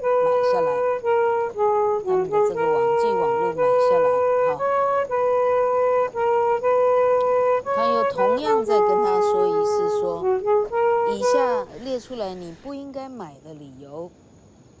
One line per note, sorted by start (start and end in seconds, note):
0.00 1.01 B4
1.01 1.52 A#4
1.53 2.02 G#4
2.02 2.27 F#4
2.27 2.53 G#4
2.54 3.55 A#4
3.55 4.56 B4
4.56 5.07 C#5
5.08 6.10 B4
6.13 6.60 A#4
6.60 7.62 B4
7.62 8.13 C#5
8.14 8.40 B4
8.42 8.64 A4
8.64 10.17 G#4
10.17 10.41 F#4
10.41 10.66 G#4
10.69 11.18 A#4
11.18 11.69 B4